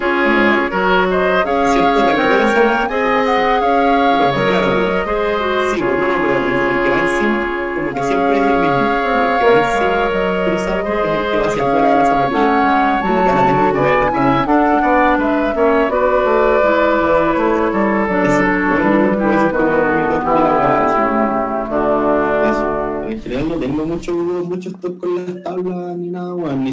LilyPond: <<
  \new Staff \with { instrumentName = "flute" } { \time 4/4 \tempo 4 = 83 cis''4. dis''8 f''4 g''4 | gis''8 fis''8 f''4 dis''2 | cis''2. f''4~ | f''2 dis''2 |
f''4 fis''4 a''4 gis''4 | fis''4 e''4 d''2 | cis''4 d''8 cis''8 b'4. a'8 | g'2 fis'2 | }
  \new Staff \with { instrumentName = "oboe" } { \time 4/4 gis'4 ais'8 c''8 cis''2 | dis''4 cis''2 c''4 | gis'2. cis''4~ | cis''2. c''4 |
cis''2. d''8 e''8 | a'8 d''8 b'8 cis''8 b'2~ | b'8 a'2 g'8 fis'4 | e'2 d'2 | }
  \new Staff \with { instrumentName = "clarinet" } { \time 4/4 f'4 fis'4 gis'4 ais'4 | gis'2 ais'4 gis'8 fis'8 | f'2. gis'4~ | gis'4 ais'2 gis'4~ |
gis'4 cis'4 fis'4. e'8 | d'4. cis'8 fis'4 e'4~ | e'4 d'4. e'8 b4~ | b4 a2. | }
  \new Staff \with { instrumentName = "bassoon" } { \time 4/4 cis'4 fis4 cis'4 c'8 ais8 | c'4 cis'4 fis4 gis4 | cis2. cis'4~ | cis'8 c'8 ais8 gis8 fis4 gis4 |
cis'4 a8 gis8 fis4 b8 cis'8 | d'8 b8 gis8 ais8 b8 a8 gis8 e8 | a8 g8 fis4 g4 dis4 | e8 d8 cis4 d2 | }
>>